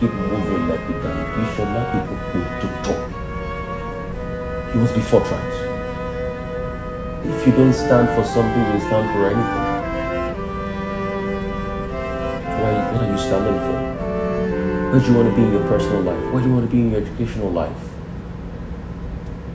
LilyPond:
<<
  \new Staff \with { instrumentName = "flute" } { \time 4/4 \tempo 4 = 116 dis''2 e''4 fis''4 | dis''2 cis''2 | dis''1~ | dis''2 e''4 f''4 |
g''4 a''4 g''8 f''8 e''4 | d''2. e''4 | f''4 e''2 d''4 | c''4 b'4 c''4 a'4 | }
  \new Staff \with { instrumentName = "viola" } { \time 4/4 c''2 cis''2 | b'2 cis''2 | b'1~ | b'2 a'2 |
c''2 d''4 c''4 | b'2. c''8 b'8 | c''4 g'2 a'4~ | a'4 g'2. | }
  \new Staff \with { instrumentName = "clarinet" } { \time 4/4 gis'2. fis'4~ | fis'1~ | fis'1~ | fis'2 e'4 d'4 |
g'4 f'8 e'8 d'4 e'8 f'8 | g'1 | c'2. a4 | d'2 c'8 d'8 e'4 | }
  \new Staff \with { instrumentName = "cello" } { \time 4/4 gis2 cis'8 b8 ais4 | b2 ais2 | b1~ | b2 cis'4 d'4 |
e'4 f'4 b4 c'4 | g2. c'4 | a8 b8 c'2 fis4~ | fis4 g4 e4 c4 | }
>>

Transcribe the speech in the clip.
keep moving like a dangishola. You must be forthright. If you don't stand for something, you will stand for anything. Why, what are you standing for? Where do you want to be in your personal life? Where do you want to be in your educational life?